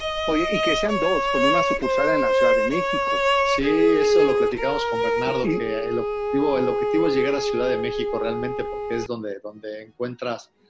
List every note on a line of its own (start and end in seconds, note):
0.00 0.88 D#5
0.88 1.79 C#5
1.82 2.70 C5
2.70 3.61 C#5
3.61 4.52 G#4
4.57 5.44 A#4
5.44 9.06 G#4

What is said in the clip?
Oye, y que sean dos, con una sucursal en la Ciudad de México. Sí, eso lo platicamos con Bernardo, que el objetivo, el objetivo es llegar a Ciudad de México realmente, porque es donde, donde encuentras